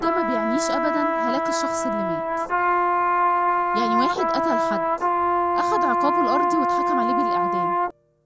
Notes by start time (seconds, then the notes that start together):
0.01 E4
2.49 F4
4.17 E4
5.00 F4